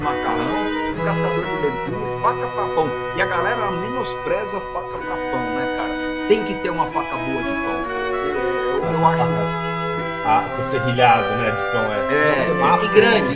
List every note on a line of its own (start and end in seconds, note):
0.00 0.24 B3
0.00 0.94 D#4
0.00 0.47 F#4
0.00 0.96 B4
0.25 0.48 A#3
0.47 0.95 G#3
0.47 0.71 G#4
0.71 0.95 A#4
0.94 1.42 E3
0.94 1.41 G#4
0.94 1.42 B4
0.94 1.91 E5
1.42 1.87 F#3
1.42 5.00 F#4
1.42 1.90 A#4
1.87 4.97 B2
1.87 7.37 B4
1.87 4.99 D#5
4.98 6.89 B3
4.98 6.91 D#4
4.98 6.90 F#5
6.90 7.13 E4
6.90 7.84 E4
6.90 7.87 G#5
7.14 7.38 D#4
7.39 7.63 C#4
7.39 8.32 C#5
7.63 7.84 B3
7.84 8.31 A#3
7.84 8.79 F#4
7.84 8.12 F#5
8.12 8.33 E5
8.32 8.81 B3
8.32 10.47 B4
8.32 8.81 D#5
8.79 10.01 E3
8.79 9.98 G#4
8.79 10.72 E5
10.00 10.22 E4
10.00 12.38 G4
10.22 10.46 D4
10.46 10.94 C4
10.46 10.95 C5
10.72 10.96 F5
10.94 11.90 B3
10.94 11.90 D5
10.94 11.43 G5
11.45 11.89 F5
11.89 12.37 C4
11.89 12.86 C5
11.89 12.37 E5
12.37 12.86 F3
12.37 12.85 A4
12.37 13.33 D5
12.85 13.33 G3
12.85 13.09 G4
12.85 13.33 B4
13.10 13.33 F4